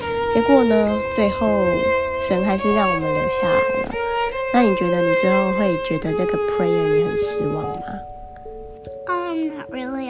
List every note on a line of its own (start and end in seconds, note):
0.00 0.86 A#4
0.87 2.58 C5
2.58 3.00 C#5
3.00 3.86 C5
3.91 4.31 A#4
4.31 6.03 C5
6.06 7.77 G#4